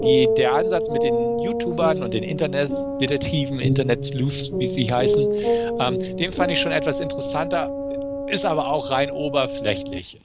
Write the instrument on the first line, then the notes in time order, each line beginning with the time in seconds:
tuba
0.00 A3
0.88 A#3
1.79 F#3
2.68 C#4
3.63 C#3
4.51 F#3
4.98 G#3
5.43 A#3
5.86 F#3
6.37 C#4